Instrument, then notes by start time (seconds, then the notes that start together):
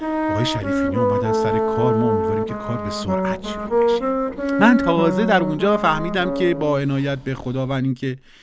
bassoon
0.00 D#4
0.62 C#4
0.92 B3
1.23 A3
2.47 G#3
3.06 F#3
3.42 G#3
3.69 A#3
3.99 C4
4.37 C#4
4.95 F#3
5.57 G#3
6.17 C#3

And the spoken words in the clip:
آقای شریفینی اومدن سر کار. ما امیدواریم که کار به سرعت شروع بشه. من تازه در اونجا فهمیدم که با عنایت به خدا و اینکه